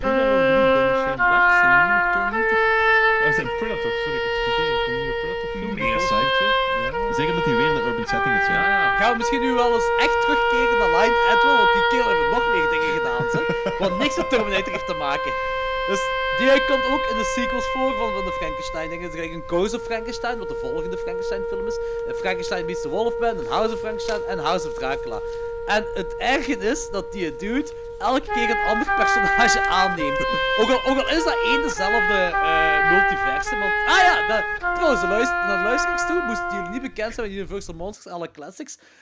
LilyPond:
\new Staff \with { instrumentName = "oboe" } { \time 4/4 \tempo 4 = 52 c'4 f'4 a'4 ais'4~ | ais'4 c''4 ais'4 g'4 | ais'1 | c''1~ |
c''4 ais'2.~ | ais'1~ | ais'8 gis'8 g'4 c''4 ais'8 gis'8 | g'4 gis'4 f'2 | }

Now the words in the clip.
Goed daarover begint. Danny Shane Black, zijn nieuwe Terminator. Uh, zijn Predator, sorry, excuseer. Er komt een nieuwe Predator-film. Mega psyched. de. Ja. Zeker omdat hij weer in een urban setting gaat zijn. ja, ja. Gaan we misschien nu wel eens echt terugkeren naar Lion Atwell, want die kerel heeft nog meer dingen gedaan, ze. Wat niks met Terminator heeft te maken. Dus die komt ook in de sequels voor van, van de Frankenstein-dingen. Er is een Ghost of Frankenstein, wat de volgende Frankenstein-film is. Een Frankenstein Meets the Wolfman, een House of Frankenstein en House of Dracula. En het erge is dat die dude elke keer een ander personage aanneemt. Ook al, ook al is dat één dezelfde eh multiversum. Want, ah ja, dat, trouwens, de luister, naar de luisteraars toe moesten jullie niet bekend zijn met Universal Monsters, alle classics.